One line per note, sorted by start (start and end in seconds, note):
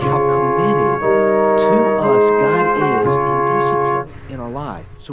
0.00 1.02 C#3
0.00 1.00 F4
0.00 1.01 G#4
0.00 2.03 C#5
1.00 2.00 G3
1.00 2.51 D#4
1.00 2.03 A#4
2.00 3.02 G#3
2.00 4.08 G#4
2.00 3.04 C5
2.51 2.76 F4
2.79 3.04 F#4
3.04 4.06 C#3
3.04 4.06 F4
3.04 4.07 C#5